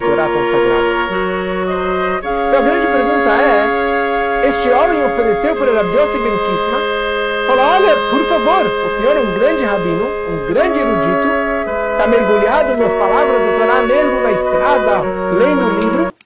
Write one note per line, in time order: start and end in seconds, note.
0.00 1.09 A#3
0.00 1.09 F4
0.00 1.66 A#4
0.00 1.66 C#5
1.09 2.20 F#3
1.09 2.20 F#4
1.66 2.21 C5
1.66 2.21 D#5
2.21 4.44 C#4
2.21 12.77 G#4
2.21 5.54 C#5
2.21 5.53 F5
4.44 5.55 C#3
5.53 10.55 G#3
5.53 10.54 C5
5.53 10.53 D#5
10.55 11.66 C#4
10.55 11.66 C#5
10.55 13.89 E5
11.66 12.75 G#3
11.66 12.77 B4
12.75 13.87 A#3
12.75 15.53 F#4
12.75 14.44 C#5
13.89 15.00 B3
13.89 15.00 D#5
14.44 15.00 B4
15.00 16.10 F#3
15.00 16.10 A#4
15.00 16.10 C#5
15.53 16.09 E4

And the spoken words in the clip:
Torá tão sagradas. Então a grande pergunta é, este homem ofereceu para Rabi Yossi ben Kisma, falou, olha, por favor, o senhor é um grande rabino, um grande erudito, está mergulhado nas palavras da Torá, mesmo na estrada, lendo o livro,